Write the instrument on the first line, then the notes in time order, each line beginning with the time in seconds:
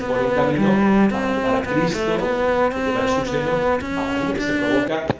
cello
0.00 B3
0.57 G3
1.10 C4
1.64 B3
1.93 A3
2.19 B3
2.71 C4
3.26 B3
3.81 C#4
4.38 D4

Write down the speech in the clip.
pone en camino para llevar a Cristo, que lleva en su seno, a María. Y se provoca